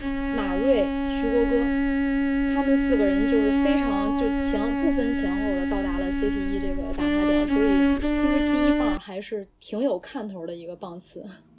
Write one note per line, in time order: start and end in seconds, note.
0.00 6.99 C#4
6.99 7.48 D4
7.48 7.98 C#4
8.01 8.97 D4